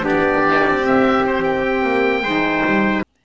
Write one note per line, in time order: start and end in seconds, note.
0.00 0.63 B3
0.00 0.80 D4
0.00 2.23 G4
0.06 0.86 D5
0.65 1.83 C4
0.83 2.23 C4
0.83 1.26 E5
1.26 1.43 C5
1.43 3.03 G5
1.83 2.22 A#3
2.22 2.62 G#3
2.22 3.03 D#4
2.22 3.03 C5
2.65 3.03 G3